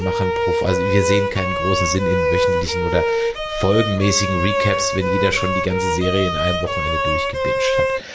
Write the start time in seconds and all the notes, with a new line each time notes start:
0.00 A#4
0.65 B4
1.35 C#5
1.97 B4
2.67 A#4
3.35 D#5
4.00 C#5
5.00 B4
5.34 C#5
5.68 A#4
6.00 D#5
6.66 C#5
7.32 C5